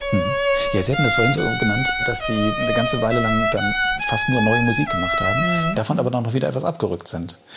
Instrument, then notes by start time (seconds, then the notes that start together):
violin
0.00 C#5
0.92 F5
1.37 F#5
2.19 D#5
3.10 E5
3.57 F#5
3.99 G#5
4.86 E5